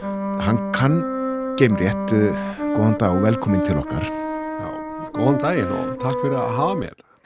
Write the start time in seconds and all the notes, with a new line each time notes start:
0.00 G3
0.85 C4
1.68 G3
2.57 D4
3.01 C4
3.45 D4
3.83 D#4
5.12 D4
5.54 C4
5.96 B3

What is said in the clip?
hann kann geimrétt. Góðan dag og velkomin til okkar. Já, góðan daginn og takk fyrir að hafa mér.